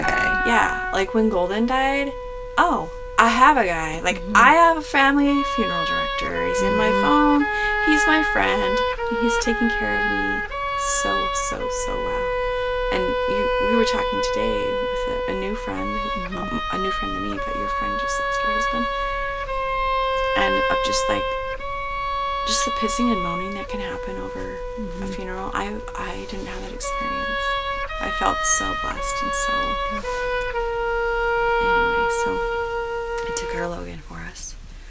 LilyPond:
\new Staff \with { instrumentName = "oboe" } { \time 4/4 \tempo 4 = 57 fis'4 b'2.~ | b'4 cis''4 b'4 gis'4 | b'8 ais'8 gis'4 cis''4 b'4~ | b'2. cis''8 dis''8~ |
dis''8 cis''2 c''4.~ | c''8 cis''2 b'4.~ | b'4. cis''4 dis''4 cis''8~ | cis''8 b'8 ais'2. | }